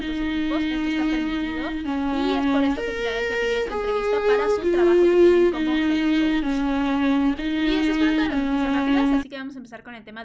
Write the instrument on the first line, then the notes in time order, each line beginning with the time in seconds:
viola
0.00 D#4
1.84 C#4
2.76 A#4
3.69 G#4
4.62 F4
5.53 D#4
6.42 C#4
7.38 D#4
8.30 C#4